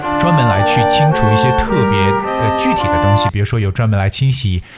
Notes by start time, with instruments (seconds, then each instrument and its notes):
0.00 double bass D4, trombone F4, clarinet D5, flute A5
0.57 double bass A#3, trombone D4, flute G5
1.09 double bass A3, trombone F#4, clarinet C5, flute A5
1.67 double bass G3, trombone G4, clarinet A#4, flute A#5
2.22 double bass C4, clarinet D#5, flute A5
2.76 double bass D4, trombone F4, clarinet D5